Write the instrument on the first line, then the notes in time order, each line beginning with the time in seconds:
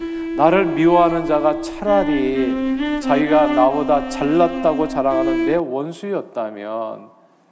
viola
0.00 E4
1.86 D4
2.34 C4
2.79 D4
3.02 C4
3.24 D4
3.70 C4
5.10 E4